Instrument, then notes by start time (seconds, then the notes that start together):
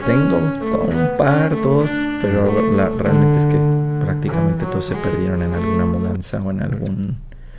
double bass
0.00 C#4
0.61 A3
0.93 B3
1.25 C#4
1.50 A3
1.82 D4
2.48 A3
3.06 D3
4.31 E3
4.61 F#3
4.93 G#3
5.55 A3